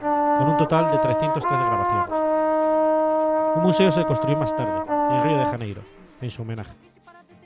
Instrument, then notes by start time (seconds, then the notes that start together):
trombone
0.00 D4
0.70 D#4
1.42 F4
2.09 D#4
4.86 D4